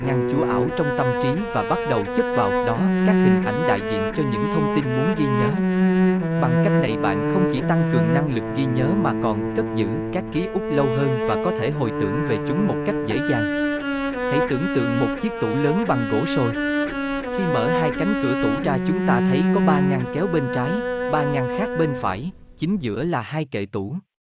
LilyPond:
\new Staff \with { instrumentName = "cello" } { \time 4/4 \tempo 4 = 87 b,4 b4 ais4 b4 | fis4 b8 a8 gis4 a8 gis8 | fis4 e4 d4 e4 | a,2. a4~ |
a4 d2 d'4 | cis'8 b8 cis'4 ais4 cis'4 | d'8 cis'8 b4 cis'4 fis4~ | fis4 b2. | }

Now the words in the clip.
ngăn chúa ảo trong tâm trí và bắt đầu chất vào đó, các hình ảnh đại diện cho những thông tin muốn ghi nhớ bằng cách này bạn không chỉ tăng cường năng lực ghi nhớ mà còn cất giữ các ký ức lâu hơn và có thể hồi tưởng về chúng một cách dễ dàng hãy tưởng tượng một chiếc tủ lớn bằng gỗ sồi khi mở hai cánh cửa tủ ra chúng ta thấy có ba ngăn kéo bên trái ba ngăn khác bên phải chính giữa là hai kệ tủ